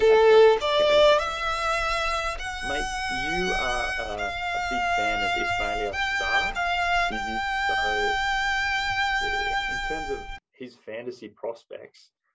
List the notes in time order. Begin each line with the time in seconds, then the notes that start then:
0.00 A4
0.60 D5
1.18 E5
2.38 F#5
4.18 F5
5.92 G5
6.55 F5
7.11 G5